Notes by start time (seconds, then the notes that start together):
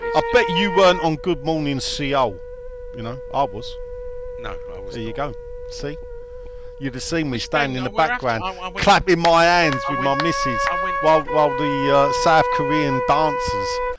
0.00 A#4
1.06 B4
9.62 C#5
11.26 B4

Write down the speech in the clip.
It's I just- bet you weren't on Good Morning Seoul. You know, I was. No, I was. There you go. See, you'd have seen me standing in the no, after- background, I- I went- clapping my hands with went- my missus, went- while while the uh, South Korean dancers